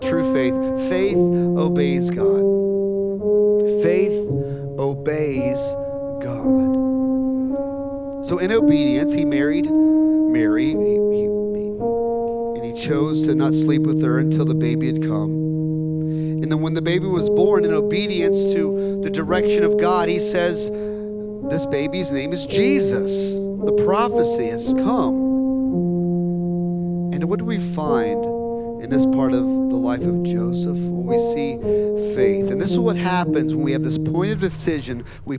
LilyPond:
\new Staff \with { instrumentName = "tuba" } { \time 4/4 \tempo 4 = 56 c'4 f4 g4 gis4 | cis4 cis'4 c'4 cis'4 | d'4 dis'4 gis4 ais4 | dis1 |
gis4 g4 gis2 | cis'4 g4 gis8 ais8 c'4 | f2 ais4 c'4 | f4 ais8 gis8 g8 f8 dis4 | }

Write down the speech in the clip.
true faith faith obeys God. Faith obeys God. So, in obedience, he married Mary, he, he, he, and he chose to not sleep with her until the baby had come. And then, when the baby was born, in obedience to the direction of God, he says, This baby's name is Jesus. The prophecy has come. And what do we find in this part of the life of Joseph? Well, we see faith. And this is what happens when we have this point of decision. We